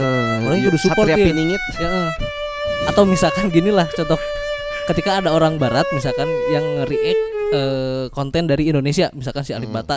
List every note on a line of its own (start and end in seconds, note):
0.00 0.40 E5
0.40 1.28 G5
1.30 1.74 F#5
1.75 2.18 E5
2.19 3.04 D5
3.04 3.48 C#5
3.50 5.58 D5
5.60 6.02 C#5
6.02 6.90 B4
6.90 7.31 A4
7.31 7.75 G#4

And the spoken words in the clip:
Hmm, orang iya, kudu support ya. Ya. Atau misalkan gini lah contoh ketika ada orang barat misalkan yang react eh, konten dari Indonesia misalkan si Alif Bata